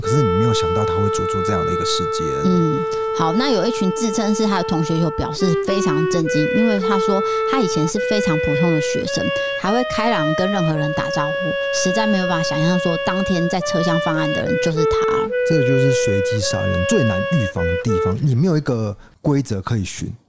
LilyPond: \new Staff \with { instrumentName = "clarinet" } { \time 4/4 \tempo 4 = 106 a'1~ | a'1~ | a'4. g'8 fis'4 b'4 | a'2 b'2 |
cis''4 dis''2 cis''4~ | cis''1 | d''4 cis''8 b'8 a'4 b'4~ | b'4 cis''2 b'8 a'8 | }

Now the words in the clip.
可是你没有想到他会做出这样的一个事件。嗯，好，那有一群自称是他的同学就表示非常震惊，因为他说他以前是非常普通的学生，还会开朗跟任何人打招呼，实在没有办法想象说当天在车厢犯案的人就是他了。这个就是随机杀人最难预防的地方，你没有一个规则可以循。